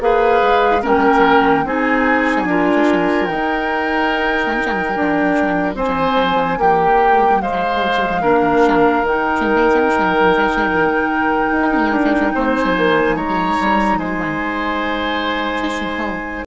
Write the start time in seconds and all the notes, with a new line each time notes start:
0.00 A#3 G#4 B4 F5
0.42 G#3
0.82 A#3 C#4 A#4 G5
1.65 C4 D#4 G#4 G#5
2.44 D4 F4 A#4
3.26 D#4 G5
4.95 D4
5.74 C4 C5 G#5
6.57 A#3 G4 G5
7.41 G#3 C5 F5
8.21 A#3 D4 A#4
9.02 D#3 D#4 G5
11.51 D#4
11.91 D4
12.34 C4 C5
12.56 G#5
12.77 A#3
13.16 G#3 C#5 A#5
13.59 G3
13.97 G#3 C5 G#5